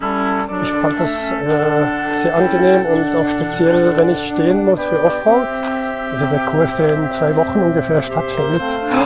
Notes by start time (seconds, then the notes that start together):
0.00 G3 C#4 E4 A4
0.47 F#3 D4 A4 D5
0.71 D3
0.95 A3 E5
1.19 C#4
1.43 D3 D4 F#5
2.36 C#4 E4 G5
2.83 D4 F#5
3.81 D3
4.27 D4
4.75 B3 G4 D5
5.23 C4 E5
6.19 C3
6.69 C4
8.06 G4 C5
8.34 A#3
8.56 A3 C4 F5
8.80 D4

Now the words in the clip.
ich fand das äh, sehr angenehm und auch speziell, wenn ich stehen muss für Offroad. Also der Kurs, der in zwei Wochen ungefähr stattfindet